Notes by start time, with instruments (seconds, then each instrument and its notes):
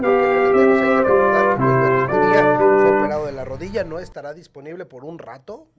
0.00 tuba B3, horn G4, trombone G4, trumpet F5
0.53 tuba C4, trumpet E5
0.80 horn C5
1.03 tuba G3, trombone F4, trumpet D5
1.32 horn B4
1.56 tuba C3, trombone E4, horn G4, trumpet C5
2.07 tuba F#3, trombone D4, horn A4, trumpet D5
2.57 tuba G3, horn G4, trumpet B4